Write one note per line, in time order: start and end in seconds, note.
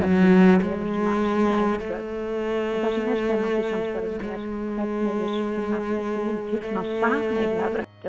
0.00 0.60 F#3
0.62 1.79 G#3
1.79 4.19 A3
4.21 6.61 G#3
6.61 7.81 A3